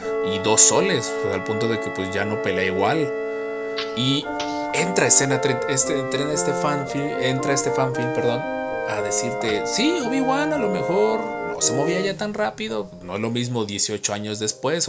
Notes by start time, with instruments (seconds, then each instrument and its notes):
0.00 tuba A3, trombone C#4, horn A4, trumpet E5
4.23 trombone D4, tuba D4, trumpet F5
4.76 tuba B3, horn G4
5.26 tuba A3, trombone A4, horn C5
5.55 tuba A#3
5.79 tuba C4, trumpet E5
5.85 trombone G4
6.30 tuba F3, trombone A4, trumpet F5
6.84 tuba A#3, trombone A#4, horn D5
7.11 tuba C4, horn C5
7.35 tuba D4, trombone F4, horn A#4
7.64 tuba A#3, trombone D4
7.91 tuba D#4, trombone D#4, trumpet G5
8.18 tuba D4
8.42 tuba C4, horn C5
8.71 tuba A#3
8.95 tuba G#3, trumpet F5
9.48 tuba A#3, trombone D4, horn A#4
10.00 tuba D#3, trombone D#4, trumpet G5
10.52 tuba G#3, horn C5, trumpet F5
11.05 tuba A#3, trombone D4, horn A#4
11.34 horn G#4
11.57 tuba D#3, trombone A#3, horn G4, trumpet D#5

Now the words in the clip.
y dos soles? Pues, al punto de que pues ya no pelea igual. Y entra escena, este, entra este fanfilm, entra este fanfilm, perdón, a decirte, sí, Obi-Wan a lo mejor no se movía ya tan rápido. No es lo mismo 18 años después.